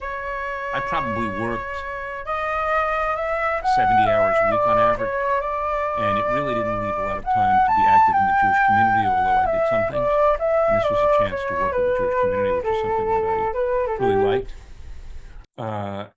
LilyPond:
\new Staff \with { instrumentName = "flute" } { \time 4/4 \tempo 4 = 133 cis''1~ | cis''4 dis''2 e''4 | fis''4 e''4 d''4 cis''4 | d''1 |
fis''4 a''4 g''2 | fis''4 e''4 d''4 e''4 | d''4 cis''4 b'2 | a'2 b'8. a'16 g'4 | }